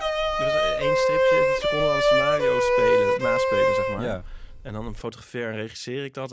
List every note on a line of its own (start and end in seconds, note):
0.00 0.80 D#5
0.80 1.60 C5
1.61 2.39 D5
2.39 3.19 B4
3.19 3.99 C5